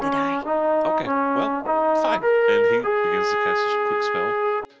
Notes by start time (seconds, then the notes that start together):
0.00 C#4
0.44 D#4
1.04 C#4
1.66 D#4
2.21 A#4
2.83 G#4